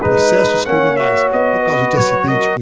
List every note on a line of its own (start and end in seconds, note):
0.00 0.65 G#3
0.00 0.66 D#4
0.00 0.65 B4
0.65 1.31 A#3
0.65 0.98 C#4
0.65 1.59 C#5
0.65 0.96 F#5
0.96 2.57 F#4
0.96 1.28 E5
1.32 1.94 B3
1.32 1.96 D#5
1.59 2.24 B4
1.94 2.57 F#3
1.94 2.27 C#5
2.27 2.57 A#4
2.27 2.57 D#5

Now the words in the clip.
processos criminais por causa de acidente com